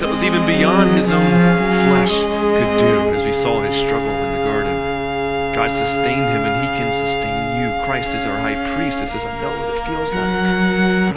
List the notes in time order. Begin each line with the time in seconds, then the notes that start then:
0.00 G#3 C4 G#4 D#5
0.52 F#3
1.05 F3 C#4 F5
1.58 F#3
2.08 G#3 D#5
2.61 C4
3.08 C#3 C#4 F5
8.04 C#4
9.07 A#3 A#4
10.10 F#3 F#5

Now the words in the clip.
that was even beyond His own flesh could do, as we saw His struggle in the garden. God sustained him, and He can sustain you. Christ is our high priest who says, I know what it feels like, but